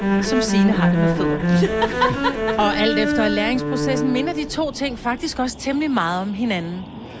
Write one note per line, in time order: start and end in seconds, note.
0.00 0.24 G3
0.25 0.48 A3
0.48 0.71 G3
0.76 0.94 F3
0.94 1.16 E3
1.16 1.40 D3
1.41 1.65 F3
1.66 1.90 A3
1.92 2.14 B3
2.14 2.35 C#4
2.35 2.58 A3
2.62 3.54 D4
3.54 4.48 D3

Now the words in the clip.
som Sine har det med fødder. og alt efter læringsprocessen minder de to ting faktisk også temmelig meget om hinanden.